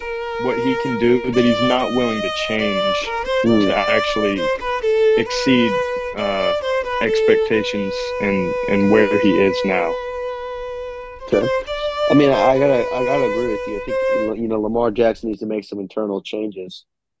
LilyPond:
\new Staff \with { instrumentName = "violin" } { \time 4/4 \tempo 4 = 134 ais'2. d''4 | dis''4.~ dis''16 d''4 ais'8 c''8 d''16~ | d''4.~ d''16 c''8 b'8 a'4 b'16~ | b'4.~ b'16 d''4 c''8 b'8 a'16~ |
a'8. b'2.~ b'16~ | b'1~ | b'4 c''16 d''16 c''8 d''4. c''8 | b'2. c''4 | }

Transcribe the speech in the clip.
what he can do that he's not willing to change mm. to actually exceed uh, expectations and and where he is now. Okay. I mean, I gotta, I gotta agree with you. I think you know Lamar Jackson needs to make some internal changes.